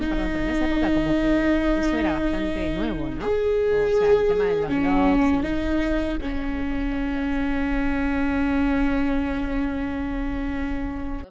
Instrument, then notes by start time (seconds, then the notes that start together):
viola
0.00 D#4
3.21 G#4
4.68 C#4
5.42 D#4
6.21 C#4